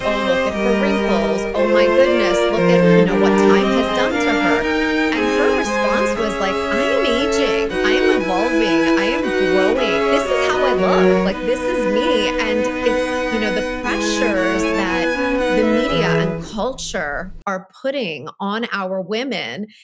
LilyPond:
<<
  \new Staff \with { instrumentName = "violin" } { \time 4/4 \tempo 4 = 117 dis''2. c''4 | d''4 c''4 ais'4 dis''4 | f''4 g''4 gis''2 | e''2. fis''4 |
gis''2 fis''4 e''4 | dis''4 cis''4 b'2~ | b'4 fis''2 gis''4 | fis''8 gis''16 a''16 gis''4 fis''8 e''4. | }
  \new Staff \with { instrumentName = "violin" } { \time 4/4 c''4 ais'2 c''4~ | c''8 ais'4 a'8 g'4. c''8 | ais'2 gis'4 c''4 | cis''2. b'4~ |
b'2.~ b'8 cis''8~ | cis''8 b'8 ais'4 b'2~ | b'1 | cis''4 b'2. | }
  \new Staff \with { instrumentName = "viola" } { \time 4/4 g'2. f'4~ | f'4. dis'8 d'4 c'8 gis'8 | d'4 dis'2 gis'4~ | gis'2 a'4 fis'4 |
e'2 fis'4 gis'4 | fis'2 dis'2~ | dis'2. e'4~ | e'4. cis'8 dis'4 gis'4 | }
  \new Staff \with { instrumentName = "cello" } { \time 4/4 c'4 g2 a4 | ais4 f4 g4 c'4 | ais4 dis'4 c'4 gis4 | cis'2. dis'4 |
e'2 dis'4 cis'4 | ais8 b8 fis4 b2~ | b2. gis4 | a4 b2 e4 | }
>>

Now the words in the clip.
Oh, look at her wrinkles. Oh my goodness, look at, you know, what time has done to her. And her response was like, I am aging. I am evolving. I am growing. This is how I look. Like, this is me. And it's, you know, the pressures that the media and culture are putting on our women